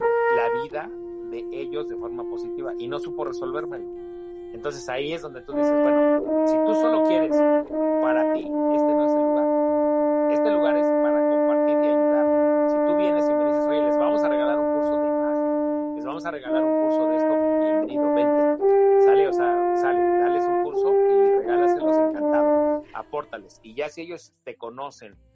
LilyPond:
\new Staff \with { instrumentName = "horn" } { \time 4/4 \tempo 4 = 84 ais'4 f'2.~ | f'2.~ f'8. d'16~ | d'8. dis'4. d'8 dis'4 d'16~ | d'1~ |
d'1~ | d'2. dis'4~ | dis'4 d'4 g'4 f'4~ | f'4 g'4 f'8 dis'8 d'4 | }